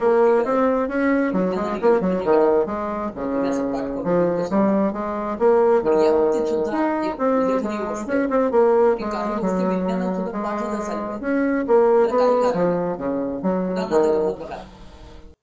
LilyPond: \new Staff \with { instrumentName = "bassoon" } { \time 4/4 \tempo 4 = 134 ais4 c'4 cis'4 fis8 gis8 | ais8 fis8 dis4 gis4 cis4~ | cis4 f4 g4 gis4 | ais4 dis2 dis'4 |
c'4 gis4 cis'8 c'8 ais4 | gis4 fis2 gis4~ | gis4 cis'4 ais4 b4 | f4 cis4 fis4 dis4 | }